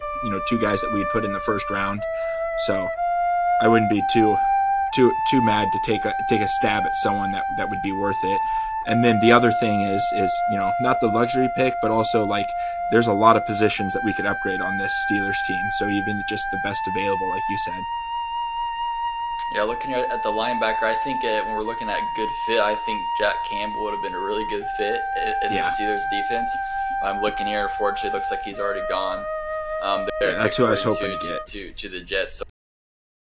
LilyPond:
\new Staff \with { instrumentName = "flute" } { \time 4/4 \tempo 4 = 61 d''2 e''4 f''4 | g''4 a''4 g''2 | a''4 f''2.~ | f''2 g''2~ |
g''4 a''4 ais''2 | a''2 ais''2~ | ais''4 g''2.~ | g''4 dis''2. | }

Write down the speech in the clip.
you know, two guys that we'd put in the first round, so I wouldn't be too too too mad to take a take a stab at someone that that would be worth it and then the other thing is is you know not the luxury pick but also like there's a lot of positions that we could upgrade on this steelers team. So even just the best available like you said. Yeah looking at the linebacker i think uh, when we're looking at good fit i think jack campbell would have been a really good fit in yeah. the steelers defense. I'm looking here unfortunately it looks like he's already gone. Um, yeah, that's who i was hoping to, to get. to, to the jets